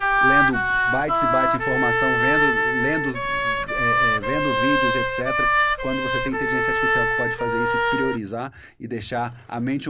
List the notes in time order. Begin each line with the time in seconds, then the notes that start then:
0.00 G4
0.52 F#4
1.08 E4
1.59 A4
3.13 C#5
3.67 D5
4.22 C5
5.25 D5
5.78 C5
6.32 A4
7.38 A#4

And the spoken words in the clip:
lendo bytes e bytes de informação, vendo, lendo, é, é, vendo vídeos, etc. Quando você tem inteligência artificial que pode fazer isso e priorizar e deixar a mente